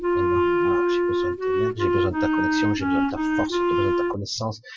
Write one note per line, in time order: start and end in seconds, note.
0.00 1.37 F4
1.37 1.71 F#4
1.77 2.09 F4
2.09 2.77 D#4
2.77 3.11 C#4
3.13 3.47 D#4
3.49 4.14 F4